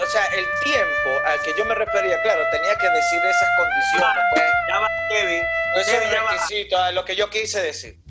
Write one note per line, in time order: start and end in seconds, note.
0.00 1.85 D5
1.85 2.78 E5
2.78 3.70 F5
3.70 4.15 G5
4.15 4.62 F5
4.62 6.45 E5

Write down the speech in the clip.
O sea, el tiempo al que yo me refería, claro, tenía que decir esas condiciones, pues. Ya va, Kevin. Ese es requisito, a lo que yo quise decir.